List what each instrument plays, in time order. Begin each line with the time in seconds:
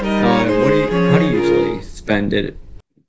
0.00 cello G3, viola D#4, violin A#4 D#5
0.25 violin C#5
0.44 cello G#3, violin G#4 C5
0.90 cello F3, viola C#4, violin C#5
1.12 viola D#4
1.32 cello C#3, viola F4, violin A#4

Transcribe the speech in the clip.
Uh what do you how do you usually spend it?